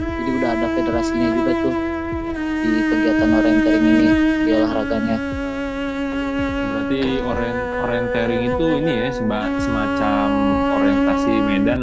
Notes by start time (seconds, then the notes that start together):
0.00 E4
2.34 D#4
4.66 C#4
7.07 B3
9.41 C#4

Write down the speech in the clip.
jadi udah ada federasinya juga tuh di kegiatan orientering ini di olahraganya. Berarti orient orientering itu ini ya seba- semacam orientasi medan